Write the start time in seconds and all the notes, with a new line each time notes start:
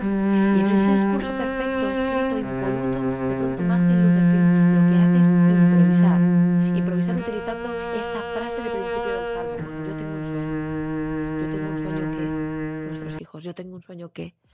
0.00 G3
1.22 C4
2.42 C3
3.58 F3
7.17 A#3
9.59 D#3